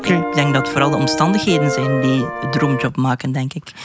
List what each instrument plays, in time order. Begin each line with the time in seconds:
0.00 tuba D4, trombone F4, horn A#4, trumpet F5
0.72 tuba D#4, trombone D#4, trumpet G5
1.46 tuba A3, trombone C4, horn C5, trumpet F5
1.82 trumpet D#5
2.16 tuba A#3, trombone F4, horn A#4, trumpet D5